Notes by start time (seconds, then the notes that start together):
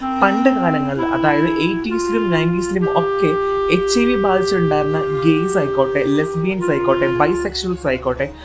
0.00 C4
0.95 E4
1.87 F4
2.79 G4
6.59 F4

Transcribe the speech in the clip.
പണ്ട് കാലങ്ങളിൽ അതായത് എയ്റ്റീസിലും നയന്റീസിലും ഒക്കെ എച്ച് ഐ വി ബാധിച്ചിട്ടുണ്ടായിരുന്ന ഗെയ്സ് ആയിക്കോട്ടെ ലെസ്ബിയൻസ് ആയിക്കോട്ടെ ബൈസെക്ഷൽസ് ആയിക്കോട്ടെ